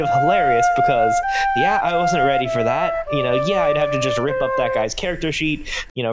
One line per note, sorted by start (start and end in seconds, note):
0.00 1.22 F5
1.22 1.82 G5
1.82 2.43 F5
2.43 3.04 E5
3.06 4.27 D5
4.27 4.88 C5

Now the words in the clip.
of hilarious because yeah i wasn't ready for that. You know yeah i'd have to just rip up that guy's character sheet you know